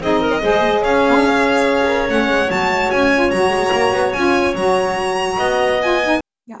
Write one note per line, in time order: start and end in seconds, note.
0.00 0.41 C4
0.00 0.42 D#4
0.00 0.20 G#4
0.00 0.83 D#5
0.20 0.41 A#4
0.42 0.84 G#3
0.42 2.08 G#4
0.42 0.81 C5
0.81 2.08 C#4
0.81 5.36 C#5
0.81 2.07 F5
2.08 2.28 A3
2.08 2.48 C#4
2.08 2.50 F#5
2.28 2.49 G#3
2.48 2.91 F#3
2.48 3.10 F#4
2.48 2.91 A5
2.91 3.31 C#4
2.91 3.30 G#5
3.13 3.32 F4
3.30 3.49 F#3
3.30 4.15 F#4
3.30 4.12 A#5
3.49 3.69 G#3
3.72 3.92 A#3
3.92 4.13 B3
4.12 4.54 C#4
4.12 4.55 F4
4.12 4.54 G#5
4.54 5.37 F#3
4.54 5.79 F#4
4.54 5.80 A#5
5.37 6.21 B3
5.37 6.19 D#5
5.80 6.01 F4
5.80 6.21 G#5
6.03 6.21 D#4